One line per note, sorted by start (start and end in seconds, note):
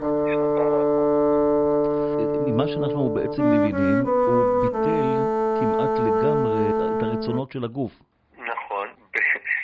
0.00 3.36 D3
3.36 3.70 D4
3.70 4.04 C#4
4.04 4.71 B3
4.72 7.40 A3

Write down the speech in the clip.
שנותיו האחרונות. ממה שאנחנו בעצם מבינים, הוא ביטל כמעט לגמרי את הרצונות של הגוף.